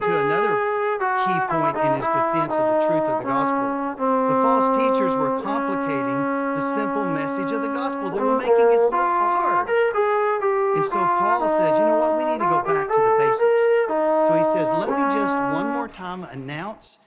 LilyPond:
\new Staff \with { instrumentName = "trombone" } { \time 4/4 \tempo 4 = 121 gis'2 fis'4 e'8 dis'8 | e'4 dis'4. cis'4. | c'2. cis'4~ | cis'1~ |
cis'8 c'8 ais4 f'4. ais'8 | gis'4 g'4 f'4 dis'4~ | dis'4 f'8 g'8 a'4 ais'4 | dis'2 cis'2 | }